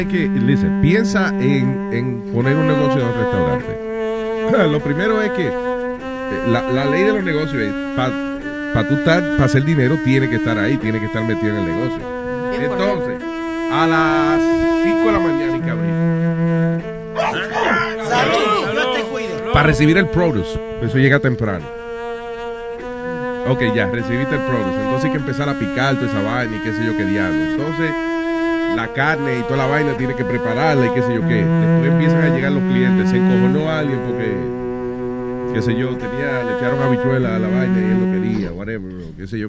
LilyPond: \new Staff \with { instrumentName = "cello" } { \time 4/4 \tempo 4 = 50 g2 c'8 b8 a4 | b4 c'4 cis'4 d'4 | dis'4 e'4 b4 e'4~ | e'4 e4 a2~ |
a2 ais4 b4 | c'4 cis'4 dis'4 e'4 | ais4 b4 e4 fis4 | b,2 b4 fis4 | }